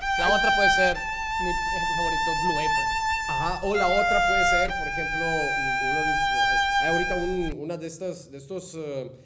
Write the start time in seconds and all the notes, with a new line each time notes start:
0.00 G5
0.94 A5
3.74 F5
4.69 G5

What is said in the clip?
La hay- otra puede ser mi ejemplo favorito, Blue Apron. Ajá, o la otra puede ser, por ejemplo, uno de, hay ahorita un, una de estas, de estos, eh,